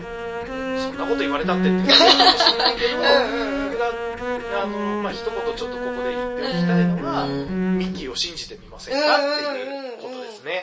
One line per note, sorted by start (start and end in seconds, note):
0.00 0.47 A#3
0.47 0.93 C4
0.94 1.41 C#4
1.42 1.86 F#3
1.86 2.32 C#4
2.32 2.78 A#3
2.80 3.26 B3
3.26 3.72 C#4
3.73 4.18 A#3
4.18 4.40 B3
4.40 4.62 A#3
4.62 5.09 G#3
5.12 5.58 A#3
5.58 6.51 B3
6.51 6.97 F3
7.00 7.47 C#3
7.47 7.93 F#3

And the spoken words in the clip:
うんそんなこと言われたってって言う かもしれないけど僕があの、まあ一言ちょっとここで言っておきたいのは、うん。ミッキーを信じてみませんかっていうことですね。